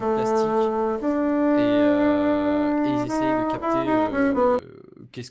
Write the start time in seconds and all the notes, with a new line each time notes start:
0.00 A3
1.00 D4
3.07 D#4
3.61 E4
3.85 D#4
4.11 C#4
4.33 B3